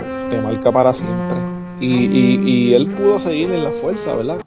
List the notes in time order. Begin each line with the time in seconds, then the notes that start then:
0.00 C4
0.99 F3
1.94 G3
2.92 C4
3.46 A#3
3.92 G#3